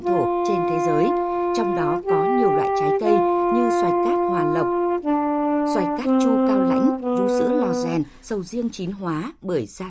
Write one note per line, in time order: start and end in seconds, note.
0.00 2.00 F4
2.02 2.99 G4
2.99 4.99 F4
5.00 6.00 D4
6.00 6.99 C4
6.99 7.99 B3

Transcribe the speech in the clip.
thổ trên thế giới, trong đó có nhiều loại trái cây như xoài cát hòa lộc, xoài cát chu cao lãnh, vú sữa lò rèn, sầu riêng chín hóa, bưởi da